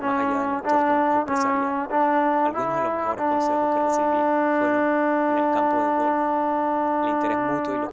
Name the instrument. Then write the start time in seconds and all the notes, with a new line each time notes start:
trombone
0.00 C#4
0.64 D4
1.26 C#4
1.90 D4
2.53 E4
3.17 D4